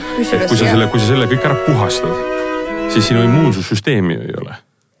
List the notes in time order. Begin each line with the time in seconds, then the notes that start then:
0.00 B3 D#4 B4 F#5
0.25 C#5
0.46 E4 D#5
0.90 F#4 C#5
1.35 A#3 E5
1.77 B3 B4 D#5
2.21 D#4
2.64 G#3 E4 E5
3.08 F#3 F#4 A#4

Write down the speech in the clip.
et kui sa jah- selle, kui sa selle kõik ära puhastad, siis sinu immuunsussüsteemi ju ei ole.